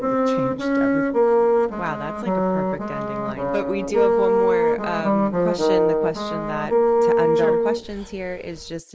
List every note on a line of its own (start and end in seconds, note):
0.00 0.56 C4
0.58 1.13 C#4
1.13 1.68 A#3
1.69 2.24 G#3
2.24 2.78 F#3
2.78 3.34 G#3
3.35 3.90 C#3
3.94 4.77 A#3
4.77 5.03 G#3
5.03 5.31 G3
5.31 5.57 F3
5.57 6.12 D#3
6.14 6.69 G#3
6.69 7.80 A#3